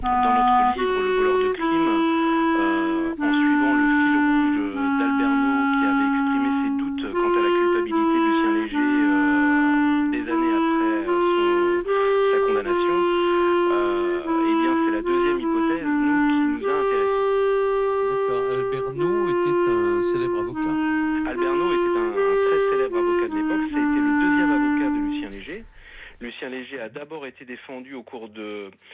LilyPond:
\new Staff \with { instrumentName = "clarinet" } { \time 4/4 \tempo 4 = 76 b4 fis'4 e'2 | d'2 cis'2~ | cis'4 f'4 e'4 d'4~ | d'4 e'4 f'4 g'4 |
f'2 e'4 f'8 e'8 | d'4 g'2. | f'2 dis'4 f'4 | g'4 f'8 dis'8 d'2 | }